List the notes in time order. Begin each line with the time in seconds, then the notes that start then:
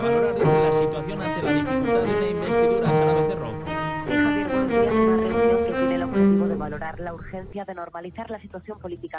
0.00 A#3
0.43 D#3
1.22 D#4
1.46 D4
1.65 C4
1.84 A#3
2.05 G#3
2.47 A#3
2.85 D#3
3.66 D#4
4.09 D4
4.47 C4
4.68 A#3
4.89 A3
5.31 A#3
5.71 C4
6.11 G3